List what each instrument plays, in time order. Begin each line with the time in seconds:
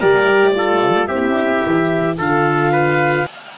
0.00 tuba G3, horn G4, trumpet A#4, clarinet D5
0.54 horn F4, trumpet A4
1.06 tuba C4, horn E4, trumpet G4, clarinet E5
1.65 tuba E3
2.17 tuba D3, horn F4, trumpet A4, clarinet F5
2.72 trumpet B4